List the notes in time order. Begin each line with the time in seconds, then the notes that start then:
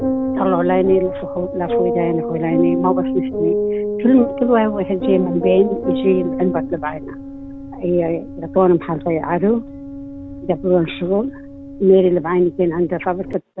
0.00 C4
0.85 C#4
1.67 A#3
2.50 C4
3.31 G#3
4.16 C#4
5.00 C4
5.40 A#3
5.83 C4
6.63 C#4